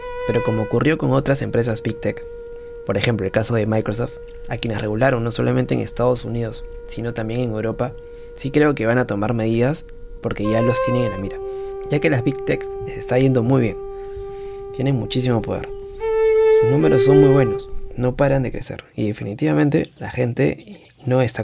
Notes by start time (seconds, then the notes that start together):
0.00 B4
0.79 A#4
10.43 C5
11.22 G4
16.00 A4
16.80 G4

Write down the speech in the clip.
pero como ocurrió con otras empresas Big Tech, por ejemplo el caso de Microsoft, a quienes regularon no solamente en Estados Unidos, sino también en Europa, sí creo que van a tomar medidas porque ya los tienen en la mira, ya que las Big Techs les está yendo muy bien, tienen muchísimo poder, sus números son muy buenos, no paran de crecer y definitivamente la gente no está